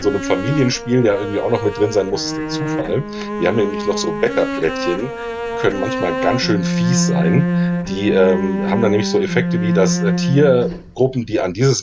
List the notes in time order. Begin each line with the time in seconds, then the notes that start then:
0.00 C#4
0.71 A#3
2.13 D#3
2.86 G#3
4.27 C#4
4.65 C4
4.99 A#3
5.71 C4
6.42 F3
7.85 G3
9.27 F3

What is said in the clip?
so einem Familienspiel ja irgendwie auch noch mit drin sein muss, ist der Zufall. Wir haben nämlich noch so Bäckerplättchen, können manchmal ganz schön fies sein. Die ähm, haben dann nämlich so Effekte wie, dass äh, Tiergruppen, die an dieses